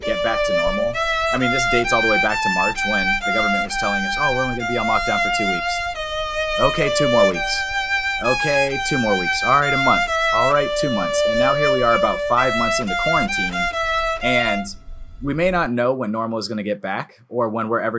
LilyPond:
\new Staff \with { instrumentName = "violin" } { \time 4/4 \tempo 4 = 131 d''2 e''4 f''4 | g''4 a''4 g''4 f''4 | g''2 f''2~ | f''4 dis''2 d''4 |
g''2 gis''4 g''4~ | g''4 f''4 e''4 d''4~ | d''2. e''4 | f''4 g''8 f''8 e''4 f''4 | }